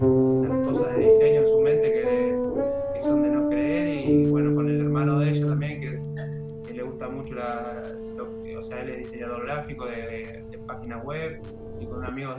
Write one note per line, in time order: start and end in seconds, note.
0.00 0.49 C3
0.49 0.74 C4
0.75 1.00 B3
1.02 2.03 A3
2.03 2.53 B3
2.55 3.02 C#4
3.02 4.03 D4
4.05 5.55 D3
5.55 12.09 A3